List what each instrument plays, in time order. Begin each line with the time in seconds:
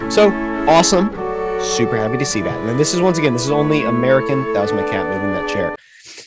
0.00 double bass A3, saxophone C#4, viola E4, trumpet A4
0.56 double bass G#3
1.14 double bass F#3, saxophone F#4, viola A4, trumpet D5
2.31 double bass G#3, saxophone E4, viola B4
3.45 double bass A3, trumpet C#5
4.03 viola A4
4.59 double bass B3, saxophone D4, trumpet D5
5.21 viola G#4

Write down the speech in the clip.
So awesome. Super happy to see that. And this is once again, this is only American. That was my cat moving that chair.